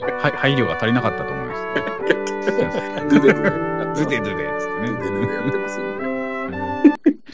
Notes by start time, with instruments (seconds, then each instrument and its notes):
0.00 tuba B3, trombone F#4, horn B4, trumpet D5
0.97 tuba F#3, horn A4
1.49 trombone E4, trumpet C#5
1.97 tuba G3, trombone D4, trumpet B4
2.48 horn G4
2.99 tuba D3, horn F#4, trumpet A4
3.51 tuba E3, horn G4
3.96 tuba F#3, horn A4
4.02 trumpet D5
4.96 tuba G3, trumpet B4
5.02 horn G4
5.98 tuba C4, trombone C4, trumpet E5
6.51 trombone D4, trumpet A5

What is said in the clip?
は配慮が足りなかったと思います、ね。ドゥデドゥデやってます。ドゥデドゥデつってね。やってますんで。ウ